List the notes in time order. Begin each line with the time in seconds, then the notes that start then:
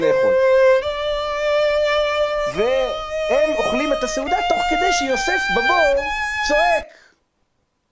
0.00 C5
0.81 D5
2.54 D#5
4.26 F5
5.08 G5
5.96 G#5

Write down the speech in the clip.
לאכול. והם אוכלים את הסעודה תוך כדי שיוסף בבור צועק.